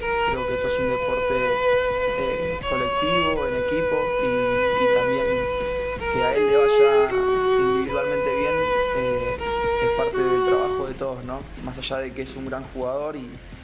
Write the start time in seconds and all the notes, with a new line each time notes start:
0.00 A#4
0.35 B4
2.62 C#5
3.35 B4
5.99 A#4
6.34 G#4
7.10 F#4
7.88 B4
9.38 A#4
10.12 F#4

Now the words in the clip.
Creo que esto es un deporte colectivo, en equipo y también que a él le vaya individualmente bien eh, es parte del trabajo de todos, ¿no? Más allá de que es un gran jugador y,